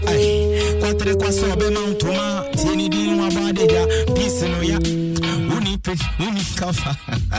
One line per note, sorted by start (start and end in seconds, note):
0.01 1.02 G#3
1.02 1.53 G3
1.53 2.04 G#3
2.04 2.55 C#4
2.57 3.05 D#4
3.05 3.56 E4
3.57 4.06 A3
4.06 4.57 B3
4.59 5.61 E3